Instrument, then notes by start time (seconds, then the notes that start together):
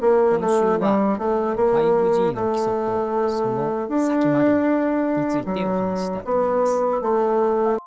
bassoon
0.00 A#3
0.40 A3
0.80 G3
1.18 A3
1.55 A#3
2.34 A3
3.88 D4
5.45 F#3
6.24 B3
7.01 A3